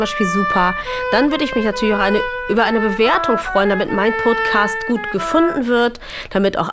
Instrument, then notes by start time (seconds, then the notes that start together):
oboe
0.00 D5
0.85 B4
1.28 C5
1.71 B4
2.56 A4
3.01 E4
3.43 F#4
3.63 G#4
3.87 A4
4.94 G#4
5.16 E4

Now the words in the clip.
Beispiel super, dann würde ich mich natürlich auch eine, über eine Bewertung freuen, damit mein Podcast gut gefunden wird, damit auch